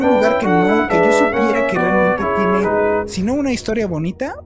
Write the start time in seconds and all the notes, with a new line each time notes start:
0.00 B3 D4 B4 G5
0.22 C#4 E4
0.42 D4 F#4 A4 F#5
0.67 E4
0.88 G#3 D4 B4 E5
1.31 A#3 C#4 C#5 F#5
1.54 E5
1.74 B3 F#4 B4 D5
2.17 C#4 E4 G#4 C#5
2.62 G#3 D#4 B4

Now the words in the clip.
un lugar que no, que yo supiera que realmente tiene, si no una historia bonita,